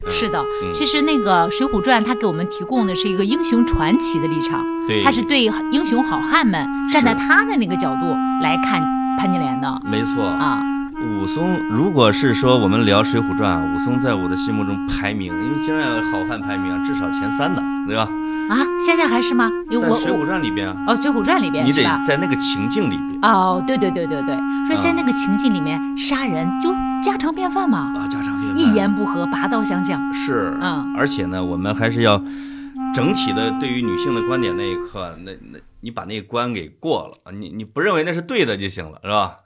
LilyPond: \new Staff \with { instrumentName = "clarinet" } { \time 4/4 \tempo 4 = 55 gis'2~ gis'8 fis'8 e'4~ | e'4 dis'4 cis'4 c'4~ | c'4 cis'4 dis'4 cis'4~ | cis'2 dis'4 cis'4~ |
cis'8 dis'8 f'4 dis'4 cis'4~ | cis'4. c'8 cis'2 | c'4 cis'2.~ | cis'2 c'4 f'4 | }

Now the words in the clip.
嗯是的。嗯其实那个《水浒传》它给我们提供的是一个英雄传奇的立场，对，它是对英雄好汉们站在他的那个角度来看潘金莲的没错。啊。武松，如果是说我们聊《水浒传》啊，武松在我的心目中排名，因为经常有好汉排名啊，至少前三的，对吧？啊，现在还是吗？在我《水浒传》里边啊，哦，《水浒传》里边你得？在那个情境里边哦，对对对对对，所以在啊那个情境里面杀人就家常便饭嘛，啊，家常便饭，一言不合拔刀相向。是，嗯而且呢，我们还是要整体的对于女性的观点那一刻，那那你把那个关给过了，你你不认为那是对的就行了，是吧？